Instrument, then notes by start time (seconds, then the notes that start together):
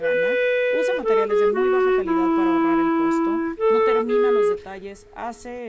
clarinet
0.00 B4
1.03 A4
1.27 G#4
1.52 F#4
2.03 E4
3.57 A4
4.05 G#4